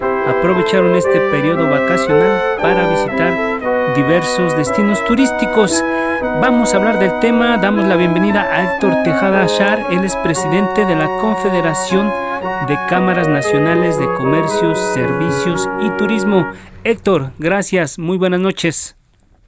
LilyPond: <<
  \new Staff \with { instrumentName = "trumpet" } { \time 4/4 \tempo 4 = 116 c''2 d''4 e''4 | fis''4 g''4 e''4 dis''4~ | dis''4 e''4 fis''4 gis''4 | fis''2. gis''4 |
a''4 gis''8 fis''8 gis''2 | ais''2. gis''4 | ais''8 gis''8 dis''2 cis''4 | b'2 ais'2 | }
  \new Staff \with { instrumentName = "horn" } { \time 4/4 g'4 a'8 c''4 b'8 c''4~ | c''4 b'4 g'8 a'8 b'4~ | b'4. ais'8 b'2~ | b'1 |
cis''4 dis''4 c''4 cis''4~ | cis''1~ | cis''4 dis''8 cis''8 b'4. ais'8 | gis'2 fis'2 | }
  \new Staff \with { instrumentName = "trombone" } { \time 4/4 e'2 g'2 | a'4 d'4 e'4 fis'4~ | fis'4 e'4 dis'4 e'4 | dis'2. e'4~ |
e'4 dis'8 cis'8 dis'4 cis'8 e'8 | fis'2. f'4 | fis'2 gis'4. dis'8~ | dis'4 cis'2. | }
  \new Staff \with { instrumentName = "tuba" } { \time 4/4 c'8 b8 a4 g4 c'4 | a4 g4 c'4 b4~ | b4 cis'4 b4 e'4 | b2. e'8 dis'8 |
cis'4 c'4 gis4 cis'4 | fis2. cis'4 | fis4 b8 ais8 gis8 fis8 f8 g8 | gis8 fis8 f8 cis8 fis2 | }
>>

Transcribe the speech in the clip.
aprovecharon este periodo vacacional para visitar diversos destinos turísticos. Vamos a hablar del tema, damos la bienvenida a Héctor Tejada Ashar, él es presidente de la Confederación de Cámaras Nacionales de Comercios, Servicios y Turismo. Héctor, gracias, muy buenas noches.